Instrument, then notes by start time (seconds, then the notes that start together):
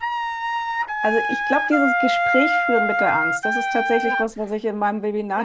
trumpet
0.00 A#5
0.87 G#5
1.71 F5
3.42 G5